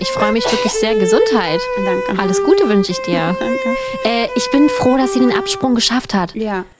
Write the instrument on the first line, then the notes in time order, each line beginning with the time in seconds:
violin
0.00 C5
0.36 B4
0.72 A4
1.43 B4
2.16 G4
2.89 C5
4.27 B4
5.00 G4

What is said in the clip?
Ich freue mich wirklich sehr. Gesundheit. Danke. Alles Gute wünsche ich dir. Danke. Äh, ich bin froh, dass sie den Absprung geschafft hat. Ja.